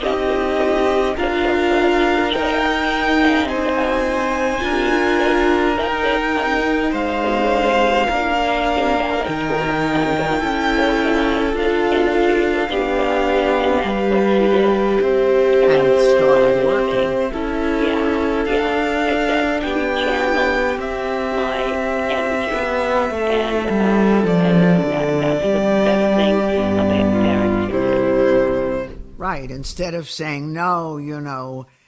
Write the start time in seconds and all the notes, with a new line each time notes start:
0.00 C4 D#4 G4 D#5
1.16 D4 F4 A#4 F5
2.31 D#4 G5
3.43 C4 C5 G#5
4.59 D4 F4 A#4
5.79 D#4 G5
6.91 G#3 C5 F5
8.07 A#3 D4 A#4
9.24 D#3 D#4 G5
10.38 C#4 E4 A4
11.53 D4 F4 F5
12.69 B3 D4 G4
13.82 G3 G4 B4
15.00 C4 C5 E5
17.32 C#4 E4 A4
18.44 D4 F5
19.62 B3 G4 G5
20.74 C4 E5
22.52 B3
23.10 A3 A4
23.69 G3
24.24 F3 D5
24.82 D3
25.41 G3 G4
26.54 G2 B3
27.12 F4
27.69 C3 G3 E4 C5